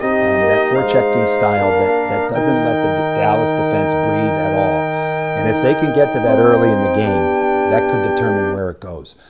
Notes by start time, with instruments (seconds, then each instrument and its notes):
0.00 tuba C4, trombone D#4, horn G4, trumpet D#5
0.40 tuba A#3
0.74 tuba G#3, horn C5, trumpet F5
1.56 tuba A#3, trombone D4, horn A#4
2.32 tuba D#3, trombone D#4, trumpet G5
5.45 tuba D#4
6.25 tuba C4, horn C5
7.02 tuba B3, trombone D4, horn G4